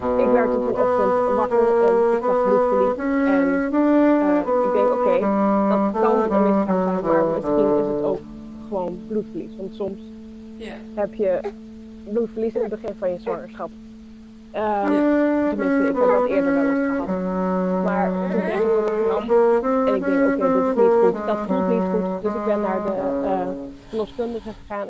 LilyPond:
\new Staff \with { instrumentName = "bassoon" } { \time 4/4 \tempo 4 = 81 b,4 b4 ais4 b4 | cis'4 d'4 b4 g4 | a8 g8 fis8 e8 d4 a4~ | a1~ |
a1 | d'4 cis'8 b8 cis'4 fis4~ | fis4 gis4 ais8 c'8 cis'8 c'8 | ais8 gis8 fis4 gis4 cis4 | }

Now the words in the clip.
ik werd op een ochtend wakker en ik zag bloedverlies. En ik denk, oké, okay, dat kan een miskraam zijn, maar misschien is het ook gewoon bloedverlies. Want soms yeah. heb je bloedverlies in het begin van je zwangerschap. Um, yeah. Tenminste, ik heb dat eerder wel eens gehad. Maar toen kreeg ik ook kramp En ik denk, oké, dit is niet goed. Dat voelt niet goed. Dus ik ben naar de uh, verloskundige gegaan.